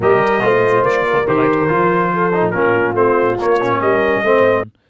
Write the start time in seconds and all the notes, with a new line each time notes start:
0.00 G3 G4 A#4 D#5
0.41 A3 F4 C5
0.82 A#3 D5
1.07 A#4
1.27 D#3 G4 C5
1.68 F3 F4
2.13 A4
2.32 D#4
2.50 A#3 C#4 F4 A#4
2.93 A3 C4 C5
3.38 A#3 C#5
3.61 C#4
3.80 G3 A#4 D#5
4.23 A3 C4 C5